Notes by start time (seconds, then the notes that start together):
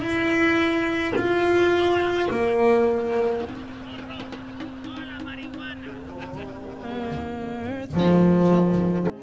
0.00 E4
1.15 F4
2.30 A#3
3.43 C4
7.93 F3